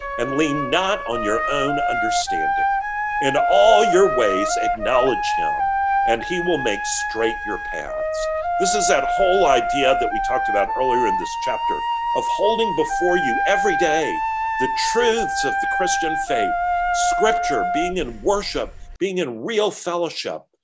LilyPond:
\new Staff \with { instrumentName = "flute" } { \time 4/4 \tempo 4 = 107 cis''2 dis''4 f''4 | g''4 gis''4 f''4 dis''4 | f''8 dis''8 gis''4 g''4 gis''4~ | gis''2 dis''4 f''4~ |
f''2 g''4 a''4 | ais''2. g''4~ | g''4 a''2 g''4~ | g''4 f''2. | }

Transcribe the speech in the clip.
and lean not on your own understanding. In all your ways, acknowledge him, and he will make straight your paths. This is that whole idea that we talked about earlier in this chapter of holding before you every day the truths of the Christian faith, scripture, being in worship, being in real fellowship.